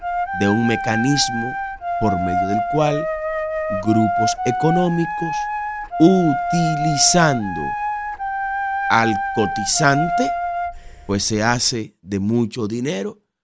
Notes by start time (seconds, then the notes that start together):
0.00 F5
0.25 G5
1.79 F5
2.79 D#5
3.83 F5
4.34 F#5
4.84 G#5
5.90 F5
7.38 G#5
8.18 G5
9.72 F5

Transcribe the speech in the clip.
de un mecanismo por medio del cual grupos económicos utilizando al cotizante, pues se hace de mucho dinero